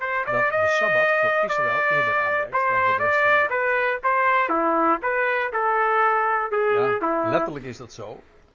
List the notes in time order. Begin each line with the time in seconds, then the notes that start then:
0.00 C5
0.26 D5
0.51 D#5
1.48 D5
2.52 C5
2.99 D5
3.50 B4
4.03 C5
4.49 E4
5.02 B4
5.52 A4
6.51 G#4
7.01 E4